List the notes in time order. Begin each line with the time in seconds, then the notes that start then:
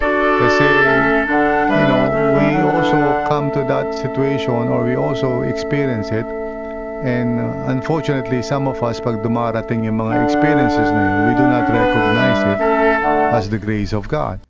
0.00 D4 F#4 A4 D5
0.82 A3 C#4 E5
1.26 D3 D4 F#5
1.67 G3 B4 E5
2.09 A3 C#4 A4
2.34 G3
2.51 F#3 D4 F#5
2.73 E3
2.97 D3
3.33 A3 C#4 E5
10.08 D3 D4 F#5
11.33 D4
11.54 C#4
11.72 B3 B4
11.94 A3
12.15 G3 E5
12.58 A3 C#4 A4
13.01 D3 A3 F#5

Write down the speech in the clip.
Kasi, you know, we also come to that situation or we also experience it. And uh, unfortunately, some of us, pag dumarating yung mga experiences na yun, we do not recognize it as the grace of God.